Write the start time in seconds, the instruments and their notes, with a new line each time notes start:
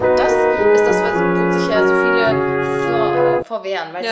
0.00 tuba B3, trombone D#4, horn F#4, trumpet B4
0.27 tuba A#3
0.58 tuba G#3, horn G#4
0.87 tuba F#3
1.12 tuba F3, trombone C#4
1.72 tuba F#3, horn F#4, trumpet A#4
2.26 tuba C#3, trumpet G#4
2.84 horn F4
3.12 trombone B3